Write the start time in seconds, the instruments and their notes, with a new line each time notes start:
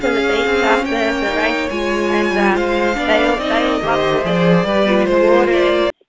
0.00 viola C#4, cello C#4, violin G#4 F5
0.45 cello C4
0.85 cello A#3, violin C#5 G5
1.27 viola D#4
1.70 cello G#3, viola F4, violin G#5
2.31 cello G3
2.54 cello G#3, violin C5 F5
2.94 cello B3, viola D4, violin D5
3.38 cello C4, viola D#4, violin D#5
3.82 cello D#3, viola G4, violin C5
4.24 cello F3, viola G#4, violin D5
4.64 cello G3, viola G4, violin B4
4.87 viola F4
5.05 cello G#3, violin C5
5.49 cello A#3, violin D5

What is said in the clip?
to the beach after the race, and uh, they all they all loved to swim in the water, and